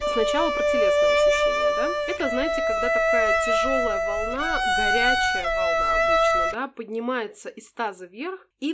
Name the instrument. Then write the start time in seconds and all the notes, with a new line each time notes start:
violin
0.00 D5
2.20 E5
4.37 F#5
5.43 E5